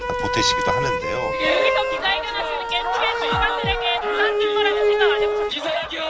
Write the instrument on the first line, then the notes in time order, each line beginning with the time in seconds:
violin
0.00 B4
1.00 C5
2.03 A#4
4.00 G#4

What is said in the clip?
보태시기도 하는데요. 여기서 기자회견 하시는 게 후배 정관들에게 부담 줄 거라는 생각 안 해보셨어요?